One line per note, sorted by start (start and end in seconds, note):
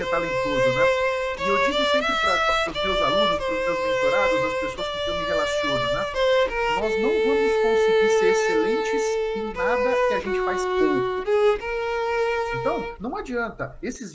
0.00 1.36 C5
1.37 1.71 C#5
1.71 2.01 D5
2.01 2.69 E5
2.74 3.38 D5
3.38 4.75 C5
4.77 6.14 D5
6.14 6.48 C5
6.49 6.81 A#4
6.81 9.54 A4
9.55 10.23 B4
10.25 11.25 F#4
11.25 11.59 G#4
11.59 12.96 A#4